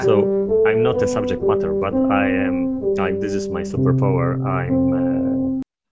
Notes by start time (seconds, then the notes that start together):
0.00 G3
0.48 A3
0.93 B3
1.40 G3
1.92 C4
2.81 G3
3.75 C3
4.69 C4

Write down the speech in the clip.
So I'm not a subject matter, but I am like, this is my superpower. I'm uh,